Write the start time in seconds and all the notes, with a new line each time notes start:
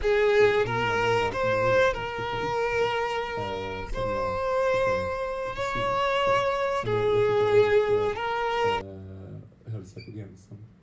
0.01 G#4
0.66 A#4
1.32 C5
1.93 A#4
3.93 C5
5.55 C#5
6.85 G#4
8.15 A#4